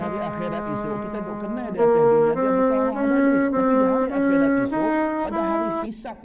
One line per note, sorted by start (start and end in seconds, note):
0.00 1.76 G#3
1.76 2.34 A#3
2.34 2.93 C4
2.93 3.51 C#4
3.51 4.09 C4
4.09 4.68 C#4
4.70 5.29 D#4
5.30 5.86 E4